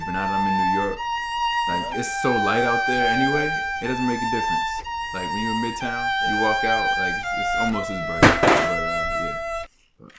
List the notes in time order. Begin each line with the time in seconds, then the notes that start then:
0.00 A5
0.97 A#5
1.91 G5
3.83 A5
4.84 A#5
5.80 G5
7.23 F5
7.72 E5